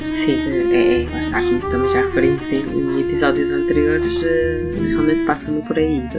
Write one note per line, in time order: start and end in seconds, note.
0.00 0.50 D#4
0.50 1.04 F4
1.09 1.33 D#4
1.33 1.60 F4
1.61 2.11 G4
2.11 2.37 F4
2.40 2.66 D#4
2.69 4.78 F4
4.78 5.32 E4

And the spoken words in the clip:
Sim, é, é, lá está, como também já referimos em, em episódios anteriores, uh, realmente passa-me por aí.